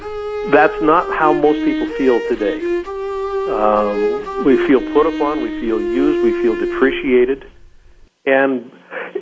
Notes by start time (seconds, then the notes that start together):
0.00 G#4
0.95 G4
1.20 F4
1.42 D#4
1.89 A#4
2.38 D#4
2.60 F4
2.84 G4
3.76 G#4
4.25 G4
4.47 F4
4.73 D#4
5.67 F4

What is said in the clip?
That's not how most people feel today. Um, we feel put upon, we feel used, we feel depreciated, and